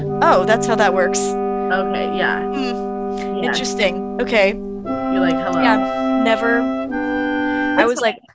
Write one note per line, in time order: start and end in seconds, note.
0.00 4.83 G3
0.00 4.84 B3
0.00 7.87 G4
0.00 4.84 D5
4.84 6.87 C4
4.84 6.88 C4
4.84 6.87 E5
6.87 7.87 B3
6.87 7.87 D4
6.87 7.87 G5